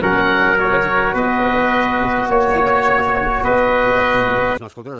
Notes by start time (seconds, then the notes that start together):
0.00 F#3 C#4 A#4 F#5
0.57 F#4 C#5
1.14 B3 B4 D#5
2.27 A#3 C#5
3.43 B3 B4 D#5